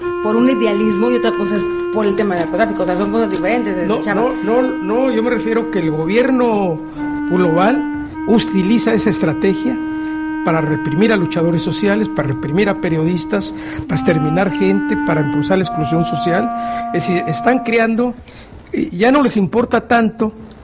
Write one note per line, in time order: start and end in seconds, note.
0.00 2.31 F4
2.31 6.93 D#4
6.94 8.09 D4
8.10 13.86 D#4
13.86 14.44 C4
14.44 15.59 D4
15.61 17.92 A#3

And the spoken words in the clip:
por un idealismo y otra cosa es por el tema narcotráfico, o sea, son cosas diferentes. No, no, no, no, yo me refiero que el gobierno global utiliza esa estrategia para reprimir a luchadores sociales, para reprimir a periodistas, para exterminar gente, para impulsar la exclusión social. Es decir, están creando, ya no les importa tanto